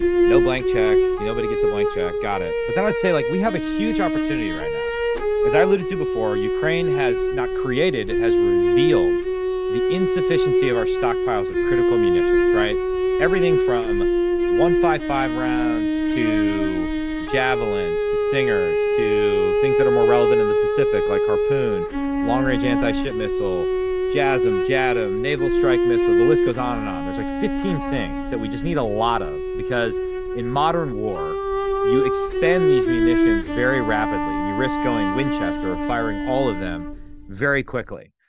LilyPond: \new Staff \with { instrumentName = "viola" } { \time 4/4 \tempo 4 = 52 f'8 fis'8 gis'4 ais'4 dis'4 | ais'8 gis'8 fis'2 f'4 | fis'2 f'4 fis'4 | f'4 dis'2 gis'4~ |
gis'2. cis'4 | fis'2 f'4 cis'4~ | cis'4 fis'2 g'4 | fis'8 e'8 d'2. | }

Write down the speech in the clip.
no blank check. You nobody gets a blank check. Got it. But then I'd say, like, we have a huge opportunity right now. As I alluded to before, Ukraine has not created; it has revealed the insufficiency of our stockpiles of critical munitions. Right everything from 155 rounds to javelins to stingers to things that are more relevant in the Pacific, like Harpoon, long range anti ship missile, JASSM, JATM, naval strike missile. The list goes on and on. There's like 15 things that we just need a lot of because in modern war, you expend these munitions very rapidly and you risk going Winchester or firing all of them very quickly.